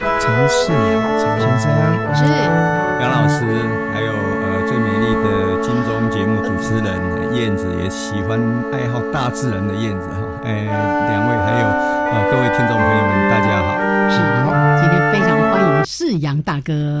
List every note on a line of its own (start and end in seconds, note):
0.00 0.69 G#3
0.00 0.34 E4
0.00 0.67 B4
0.00 2.09 E5
0.34 0.66 B3
0.66 1.38 A3
0.66 1.00 C#4
0.66 12.05 A4
1.06 1.39 D4
1.38 2.07 A2
1.38 2.03 E4
2.03 2.42 D3
2.03 3.41 D4
2.10 3.43 F#5
2.42 2.76 E3
2.76 3.09 F#3
3.09 3.44 D3
3.43 10.69 A3
3.43 10.66 C#4
3.43 10.67 E5
10.66 15.14 D4
10.66 11.38 D4
10.66 12.40 F#5
11.39 12.06 C4
12.05 12.75 B3
12.05 12.74 B4
12.40 13.09 G5
12.76 13.10 A3
12.76 13.78 C5
13.11 13.45 G3
13.11 13.42 A5
13.42 13.79 F#3
13.42 14.45 G5
13.78 14.48 G3
13.78 14.47 A#4
14.47 15.17 D3
14.47 15.54 A4
14.47 15.16 F5
15.16 15.85 A3
15.16 15.85 C#4
15.16 15.85 E5
15.54 15.85 G4